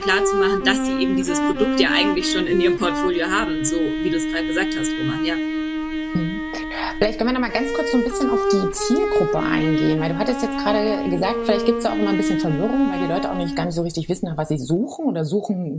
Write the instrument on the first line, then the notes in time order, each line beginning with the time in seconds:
viola
0.00 G4
0.60 C4
1.27 D4
1.55 C4
1.87 D4
2.18 D#4
2.47 F4
2.81 D4
3.11 D#4
7.49 A#4
8.09 G4
8.76 G#4
9.37 D#4
9.97 C#4
11.23 A#3
11.88 D#4
12.46 C#4